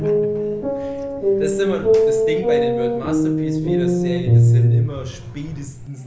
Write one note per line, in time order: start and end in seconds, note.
0.00 0.61 G#3
0.62 1.21 C#4
1.21 1.82 G3
1.83 2.42 A3
2.42 3.03 A#3
3.03 3.64 D#3
3.65 4.25 F3
4.26 4.87 A#2